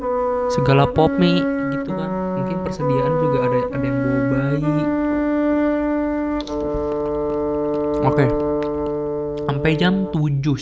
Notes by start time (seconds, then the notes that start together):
0.00 B3
0.92 C#4
1.87 F#3
2.78 B3
3.69 C#4
4.60 D4
6.46 D3